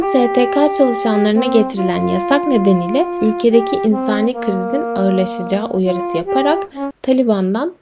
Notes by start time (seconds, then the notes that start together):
0.00 G4
1.32 C4
1.73 F4
3.48 G4
3.88 C4
4.30 A#3
5.81 F4
6.23 G4
6.71 C#4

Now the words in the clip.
STK çalışanlarına getirilen yasak nedeniyle ülkedeki insani krizin ağırlaşacağı uyarısı yaparak Taliban'dan